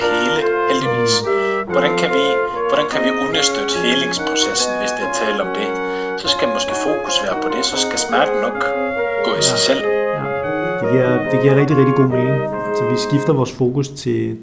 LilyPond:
<<
  \new Staff \with { instrumentName = "trumpet" } { \time 4/4 \tempo 4 = 144 ais'4 c''4 d''4 e''4 | f''2 cis''4 dis''4 | f''8 fis''8 gis''4 fis''4 gis''4~ | gis''4 fis''2 gis''4~ |
gis''4. fis''2~ fis''8~ | fis''8 f''2 dis''4.~ | dis''8 f''8 fis''4 dis''2 | cis''4 dis''4 c''2 | }
  \new Staff \with { instrumentName = "horn" } { \time 4/4 f'2 ais'2 | a'4 c''4 ais'4 gis'4~ | gis'2 ais'4 dis''4 | cis''8 gis'8 ais'2 cis''4~ |
cis''4 c''8 ais'4 gis'8 ais'8 c''8~ | c''8 cis''2. c''8~ | c''8 cis''2~ cis''8 c''4 | gis'4 ais'4 gis'2 | }
  \new Staff \with { instrumentName = "trombone" } { \time 4/4 d'4 f'2 g'4 | c'4 f'2 dis'4 | cis'2~ cis'8 fis'4. | f'4 cis'2 f'4 |
fis'8 gis'8 f'8 fis'8 f'8 dis'4 gis'8~ | gis'4. ais'2 gis'8~ | gis'2 ais'8 fis'8 dis'8 gis'16 fis'16 | f'4 dis'2. | }
  \new Staff \with { instrumentName = "tuba" } { \time 4/4 ais4 a4 ais4 g4 | f4 a4 ais4 c'4 | cis'4 f4 dis'8. ais16 b4 | cis'4 fis2 cis'4 |
dis'8 f'8 cis'8 dis'8 cis'8 c'8 ais8 gis8~ | gis8 cis'8 c'8 ais8 gis8 fis4 gis8~ | gis8 cis8 dis8 f8 fis8 dis8 gis4 | cis4 g4 gis2 | }
>>